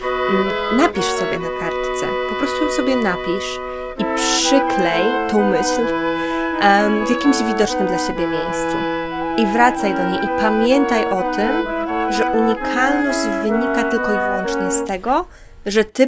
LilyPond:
<<
  \new Staff \with { instrumentName = "flute" } { \time 4/4 \tempo 4 = 129 dis''4 e''4 fis''8 e''8 dis''4~ | dis''1~ | dis''8 e''8 fis''8 g''4 fis''4.~ | fis''8 gis''2. fis''8~ |
fis''4. gis''2 fis''16 gis''16~ | gis''4 g''2 fis''4~ | fis''4 e''8 fis''4. gis''8 fis''8 | e''2 dis''4 cis''4 | }
  \new Staff \with { instrumentName = "oboe" } { \time 4/4 b'2 cis''4 b'4~ | b'1~ | b'8 a'4 b'8 c''4. b'8~ | b'2~ b'8 cis''4.~ |
cis''8 b'2.~ b'8~ | b'4 ais'4 b'4 cis''4 | b'4. cis''8 b'8 a'8 gis'4~ | gis'4 fis'2. | }
  \new Staff \with { instrumentName = "clarinet" } { \time 4/4 fis'4 gis'4 fis'2~ | fis'1~ | fis'8 e'2. dis'8~ | dis'8 e'2.~ e'8~ |
e'8 dis'4 e'2~ e'8~ | e'1 | dis'4 e'2 dis'4 | e'4 cis'4 b4 cis'4 | }
  \new Staff \with { instrumentName = "bassoon" } { \time 4/4 b4 gis4 ais4 b4~ | b1~ | b8 c'4 b4 a4 b8~ | b8 e4 e'8 dis'8 cis'8 b8 a8~ |
a8 b4 e2~ e8 | e'8 dis'8 cis'4 b4 ais4 | b8 a8 gis8 a8 b4 c'4 | cis'4 ais4 b4 ais4 | }
>>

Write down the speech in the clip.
mm, napisz sobie na kartce. Po prostu sobie napisz i przyklej tą myśl w jakimś widocznym dla siebie miejscu. I wracaj do niej i pamiętaj o tym, że unikalność wynika tylko i wyłącznie z tego, że ty